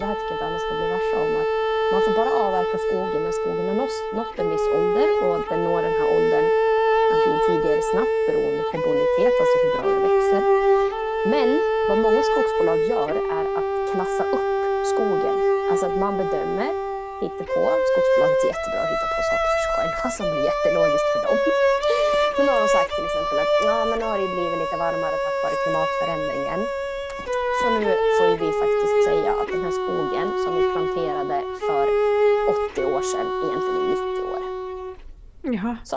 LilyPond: \new Staff \with { instrumentName = "violin" } { \time 4/4 \tempo 4 = 55 a'1 | gis'4 a'2. | b'4 g'4 a'2 | g'1 |
c''4 e''4. d''4 cis''8 | d''8 cis''8 d''4 cis''2~ | cis''4 b'8 a'8 gis'4 fis'4~ | fis'4 gis'4 fis'2 | }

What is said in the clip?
det här tycker jag att alla ska bli varse om, att man får bara avverka skogen när skogen har nått en viss ålder och den når den här åldern antingen tidigare snabbt beroende på bonitet, alltså hur bra den växer. Men vad många skogsbolag gör är att klassa upp skogen. Alltså att man bedömer, hittar på, skogsbolaget är jättebra att hitta på saker för sig själva som blir jättelogiskt för dem. Men då har de sagt till exempel att ja, men nu har det blivit lite varmare tack vare klimatförändringen. Så nu får vi faktiskt säga att den här skogen som vi planterade för 80 år sedan egentligen är 90 år. Jaha. Så